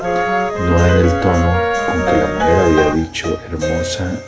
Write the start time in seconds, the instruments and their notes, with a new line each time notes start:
0.00 bassoon F3, clarinet G#4, oboe C#5, flute F5
0.26 bassoon F#3
0.49 bassoon G#3, oboe C5, flute D#5
0.99 bassoon C#4, oboe C#5, flute F5
1.26 bassoon C4
1.49 bassoon A#3, clarinet A#4
1.75 bassoon G#3
1.96 bassoon F#3, flute D#5
2.46 bassoon G#3, clarinet G#4, oboe C5
2.73 clarinet F#4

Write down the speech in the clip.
no en el tono con que la mujer había dicho hermosa